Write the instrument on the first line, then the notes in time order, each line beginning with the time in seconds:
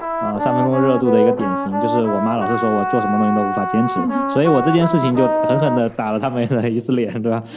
trombone
0.00 E4
0.37 D4
0.70 C#4
1.03 B3
1.39 C#4
1.70 D4
2.03 E4
2.40 F#4
4.07 C#4
4.44 F#4
4.80 E4
5.15 D#4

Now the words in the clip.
呃，三分钟热度的一个典型，就是我妈老是说我做什么东西都无法坚持，所以我这件事情就狠狠的打了他们的一次脸，对吧？